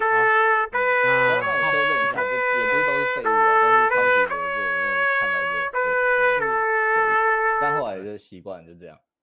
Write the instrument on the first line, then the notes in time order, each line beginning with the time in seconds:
trumpet
0.00 A4
0.73 B4
1.41 C#5
2.16 B4
3.24 A4
3.90 B4
4.29 C#5
5.73 B4
6.40 A4